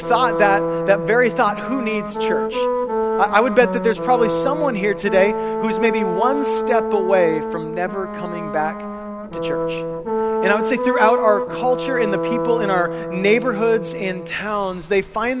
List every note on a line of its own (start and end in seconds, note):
0.00 1.43 E3
1.45 2.13 G#3
2.13 2.48 A3
2.51 2.86 B3
2.86 3.22 A3
3.24 3.60 G#3
3.60 3.94 F#3
3.94 5.02 E3
5.04 7.85 A3
7.85 9.28 G#3
9.30 10.01 E3
10.04 10.74 A3
10.74 11.45 B3
11.46 14.31 E3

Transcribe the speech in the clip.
thought that, that very thought, who needs church? I would bet that there's probably someone here today who's maybe one step away from never coming back to church. And I would say throughout our culture and the people in our neighborhoods and towns, they find